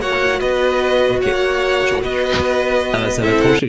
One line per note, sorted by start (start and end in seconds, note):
0.00 0.40 A#3
0.00 3.21 F#4
0.00 0.39 C#5
0.00 0.40 F#5
0.39 1.21 B3
0.39 1.19 B4
0.39 1.20 D#5
1.21 2.01 A#3
1.21 2.01 C#5
1.21 2.01 F#5
2.01 3.20 B3
2.01 3.21 B4
2.01 3.22 D#5
3.20 3.59 C4
3.20 3.59 E4
3.20 3.59 A4
3.20 3.41 E5
3.41 3.59 F#5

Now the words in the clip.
hein, pour le deuxième. Ok. Bon, J'aurais dû. Ah bah ça va trancher